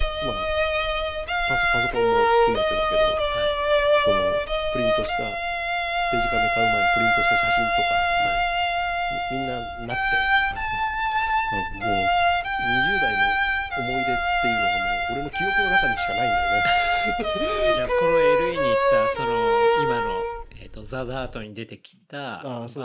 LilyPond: \new Staff \with { instrumentName = "violin" } { \time 4/4 \tempo 4 = 94 dis''2 f''4 ais'4 | dis''4 d''2 dis''4 | f''1~ | f''2.~ f''8 g''8~ |
g''8 a''2 f''4 g''8~ | g''4. f''2~ f''8 | g''4 f''2 dis''4 | b'4 cis''4 ais'2 | }